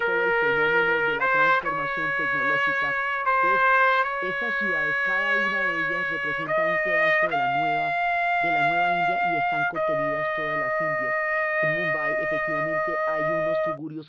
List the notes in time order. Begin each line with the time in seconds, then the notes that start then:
0.00 A#4
1.20 C5
1.64 C#5
3.25 C5
4.03 C#5
6.46 D#5
7.30 F5
9.74 D#5